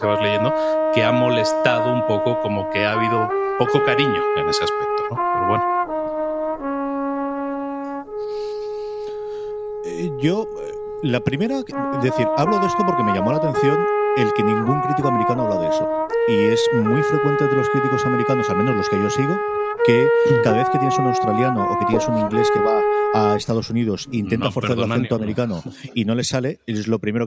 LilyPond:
\new Staff \with { instrumentName = "trombone" } { \time 4/4 \tempo 4 = 82 dis'1 | f'8 g'8 gis'2 f'4 | dis'4 cis'2 gis'4~ | gis'1 |
cis'8 dis'8 f'4 dis'8 gis'4. | fis'8 f'8 dis'4 ais'4 gis'4~ | gis'2. ais'4 | fis'4. f'8 dis'8 gis'4. | }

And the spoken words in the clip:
que vas leyendo que ha molestado un poco como que ha habido poco cariño en ese aspecto, ¿no? Pero bueno. Eh, yo, eh, la primera, es decir, hablo de esto porque me llamó la atención el que ningún crítico americano habla de eso. Y es muy frecuente de los críticos americanos, al menos los que yo sigo, que cada vez que tienes un australiano o que tienes un inglés que va a Estados Unidos e intenta forzar el acento americano y no le sale, es lo primero